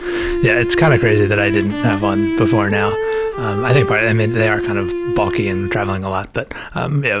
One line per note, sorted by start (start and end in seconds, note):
0.00 1.32 F4
1.35 1.68 E4
1.71 2.00 D4
2.00 2.66 E4
2.68 3.32 A4
3.32 3.98 G4
3.99 5.95 F4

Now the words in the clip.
yeah, it's kind of crazy that I didn't have one before now. Um, I think part. I mean, they are kind of bulky and traveling a lot, but um, yeah, it